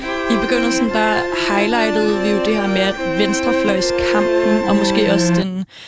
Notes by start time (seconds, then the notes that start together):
0.00 E4 C5 G5
0.06 G4
0.47 C4 E4
0.87 F4 A5
1.29 E4
1.68 D4 D5
2.11 C4
2.51 A#3 G5
2.97 C4 E4 C5
3.77 A#3 F4 A5
4.21 A3
4.61 G3 E4
5.06 F3